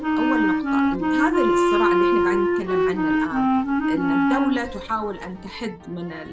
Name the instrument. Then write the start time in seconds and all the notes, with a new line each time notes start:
clarinet
0.00 D#4
0.61 C#4
0.99 D#4
1.30 F4
2.64 F#4
2.93 D#4
3.31 C4
3.64 C#4
3.79 D#4
3.95 C#4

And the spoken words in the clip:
أول نقطة هذا الصراع اللي إحنا قاعدين نتكلم عنه الآن. إن الدولة تحاول أن تحد من